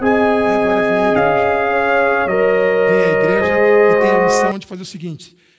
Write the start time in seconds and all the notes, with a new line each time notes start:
0.00 C4 G#4 D#5 G#5
1.15 C#4 F5
1.70 C#5
2.26 F#3 A#4 D#5
3.38 G#3 G#4 C5
3.99 F#4